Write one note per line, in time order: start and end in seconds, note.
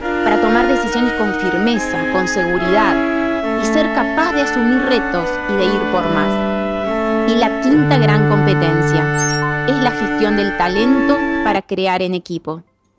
0.00 0.86 D4
0.00 0.85 F4
0.00 1.71 A#4
0.00 0.87 F5
0.85 2.56 D#4
0.85 1.73 D#4
0.85 1.73 F#5
1.73 2.59 C4
1.73 3.43 G#4
1.73 2.58 G#5
2.58 3.42 C#4
2.58 3.43 E4
2.58 4.29 E5
3.42 4.28 A3
3.42 4.29 C#4
3.42 5.15 A4
4.30 4.74 D4
4.30 6.83 D4
4.30 6.00 F#5
4.74 5.16 C#4
5.15 5.58 B3
5.15 6.87 B4
5.58 6.01 A3
6.00 6.86 G3
6.00 7.71 E5
6.83 7.72 A3
6.83 7.69 C#4
6.83 11.57 A4
7.71 9.88 D3
7.71 10.71 D4
7.71 10.29 F#5
9.89 10.74 D4
10.29 10.71 G5
10.72 11.57 C#4
10.72 11.57 E4
10.72 11.57 A5